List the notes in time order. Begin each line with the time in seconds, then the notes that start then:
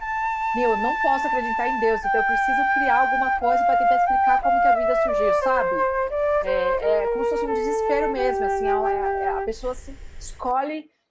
0.00 A5
2.03 G5
3.40 F5
4.06 G5
4.42 F5
4.75 E5
5.07 D5
5.41 C5
6.09 D5
6.46 C5
6.81 A#4
7.46 A4
8.15 G4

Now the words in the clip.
meu, eu não posso acreditar em Deus, então eu preciso criar alguma coisa para tentar explicar como que a vida surgiu, sabe? É, é como se fosse um desespero mesmo, assim, a, é, é, a pessoa se escolhe